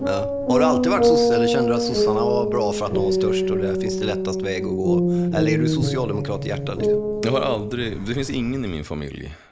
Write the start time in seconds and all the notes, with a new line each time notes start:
0.00 C#4
0.47 B3
0.97 A#3
1.92 G#3
2.91 F#3
4.83 F3
5.31 D#3
5.80 C#3
6.79 G#3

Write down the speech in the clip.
Ja. Har du alltid varit sosse eller kände du att sossarna var bra för att de var störst och där finns det lättast väg att gå? Eller är du socialdemokrat i hjärtat liksom? Jag har aldrig, det finns ingen i min familj